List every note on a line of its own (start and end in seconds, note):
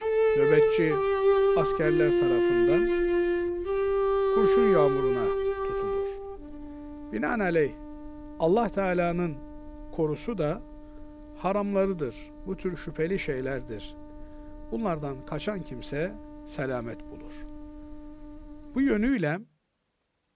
0.01 0.90 A4
0.90 1.81 G4
1.82 3.64 F4
3.64 6.35 G4
6.35 19.07 D4